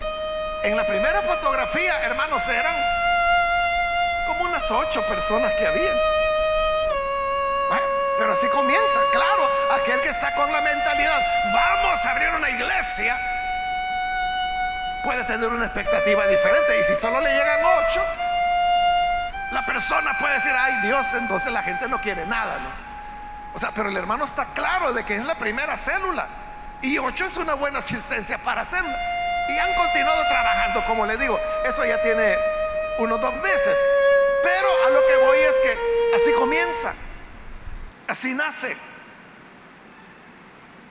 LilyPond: \new Staff \with { instrumentName = "violin" } { \time 4/4 \tempo 4 = 52 dis''2 f''2 | dis''2 cis''2~ | cis''8. f''2 fis''4~ fis''16~ | fis''4.~ fis''16 d''4 e''4 f''16~ |
f''8. g''2. gis''16~ | gis''1~ | gis''4 f''2 dis''4~ | dis''4 cis''4 c''4 ais'4 | }